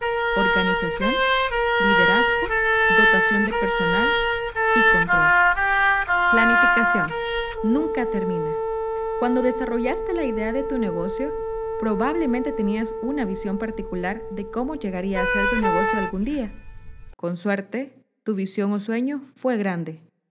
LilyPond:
\new Staff \with { instrumentName = "oboe" } { \time 4/4 \tempo 4 = 119 ais'2 c''4 ais'4~ | ais'4 a'2 ais'4~ | ais'4 a'4 f'4 g'4 | f'2 ais'4 a'4~ |
a'1~ | a'1~ | a'1~ | a'2 b'4 a'4 | }